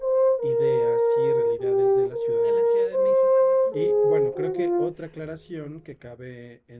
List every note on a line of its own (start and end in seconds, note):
0.00 0.38 C5
0.38 1.59 A#4
1.59 2.09 G4
2.12 2.91 A#4
2.91 3.71 C5
3.71 4.32 G#4
4.35 4.54 F#4
4.54 4.94 F4